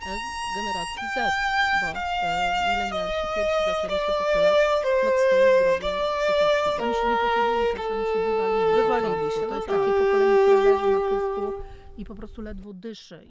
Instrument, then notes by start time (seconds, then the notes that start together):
violin
0.00 A#5
0.97 G5
1.94 F5
2.91 D#5
3.88 D5
4.83 C5
5.81 D5
6.78 A#4
7.77 A4
9.66 G4